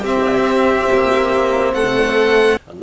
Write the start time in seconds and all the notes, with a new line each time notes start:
0.00 C4 G4 E5
0.92 A#3
1.73 A3 A4 F#5